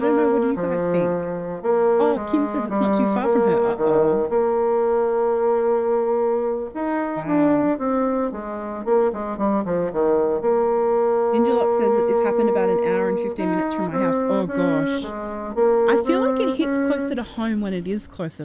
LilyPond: \new Staff \with { instrumentName = "bassoon" } { \time 4/4 \tempo 4 = 112 ais4 f2 ais4 | gis4 g4 ais4 dis4 | ais1~ | ais8 dis'4 d'4 c'4 gis8~ |
gis8 ais8 gis8 g8 f8 dis4 ais8~ | ais1~ | ais4 dis'4 c'4 cis'4 | gis4 ais4 c'4 cis'4 | }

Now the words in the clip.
don't know. What do you guys think? Oh, Kim says it's not too far from her. Uh oh. Wow. Gingerlock says that this happened about an hour and 15 minutes from my house. Oh gosh. I feel like it hits closer to home when it is closer